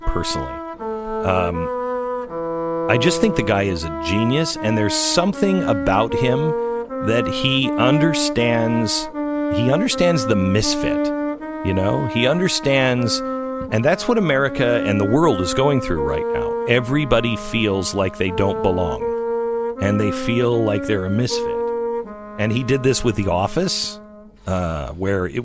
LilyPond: \new Staff \with { instrumentName = "bassoon" } { \time 4/4 \tempo 4 = 79 e'4 a4 b4 e4~ | e4 e'4 dis'4 cis'4 | ais4 c'4 d'4 dis'4 | d'4 c'4 d'4 dis'4~ |
dis'4 c'4 gis4 cis'4 | c'4 ais4 gis2 | a4 ais4 c'4 cis'4 | ais4 gis2. | }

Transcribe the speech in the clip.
personally. Um, I just think the guy is a genius, and there's something about him that he understands. He understands the misfit. You know, he understands, and that's what America and the world is going through right now. Everybody feels like they don't belong, and they feel like they're a misfit. And he did this with The Office uh, where it